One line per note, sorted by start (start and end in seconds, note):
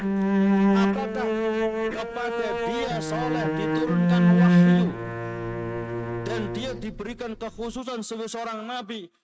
0.00 0.94 G3
0.94 1.90 A3
1.94 2.90 A#3
2.90 3.87 D#3
3.88 4.85 F3
4.86 6.79 A#2